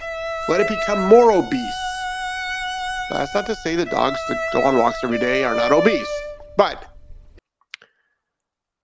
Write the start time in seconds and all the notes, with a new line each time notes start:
0.00 E5
1.28 F#5
3.86 E5
5.10 D5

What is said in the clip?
Let it become more obese. That's not to say that dogs that go on walks every day are not obese, but